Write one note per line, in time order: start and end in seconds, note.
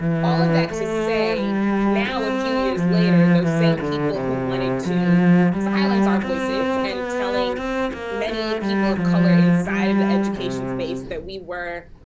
0.00 0.69 E3
0.70 1.36 A3
1.36 2.05 G3
2.07 2.76 C4
2.76 3.43 F3
3.43 3.77 E3
3.81 4.14 D3
4.14 4.83 C3
4.85 5.52 F3
5.52 6.21 G3
6.22 6.89 C4
6.89 7.57 B3
7.57 7.91 C4
7.93 8.28 A#3
8.29 8.61 A3
8.61 8.96 G3
8.96 9.65 F3
9.66 10.35 G3
10.35 11.04 C3